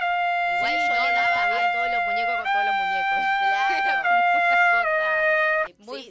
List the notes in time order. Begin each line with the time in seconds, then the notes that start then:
0.00 F5
2.44 G5
4.03 F5
4.83 D#5